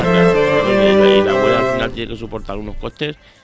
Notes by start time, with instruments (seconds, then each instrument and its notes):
0.00 cello F3, viola A4, violin C5 E5
0.32 cello D3, violin D5
0.63 cello G3, viola G4
0.95 violin B4
1.27 cello C3, violin C5 E5